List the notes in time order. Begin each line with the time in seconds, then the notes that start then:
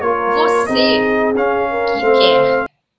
0.00 A#3 F4 A#4 C#5
0.66 C4 D#4 G#4 D#5
1.34 C#4 F5
1.70 A#4
2.00 A3 C4 C5